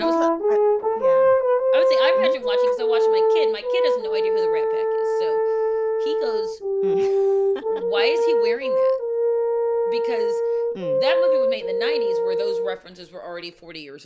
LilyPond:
\new Staff \with { instrumentName = "horn" } { \time 4/4 \tempo 4 = 150 e'4 gis'4 a'8 c''4 b'8 | c''2 b'4 a'4~ | a'4 b'4 a'2~ | a'1~ |
a'8 g'2~ g'8 a'8 ais'8~ | ais'4. c''4 ais'4.~ | ais'2. c''4~ | c''4 ais'2. | }